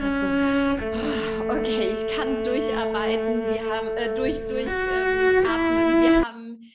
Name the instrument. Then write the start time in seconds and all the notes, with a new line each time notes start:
cello
0.00 C#4
0.79 A3
4.66 F#4
5.45 E4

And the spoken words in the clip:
habe, so, okay, ich kann durcharbeiten, wir haben äh, durch durchatmen, ähm, wir haben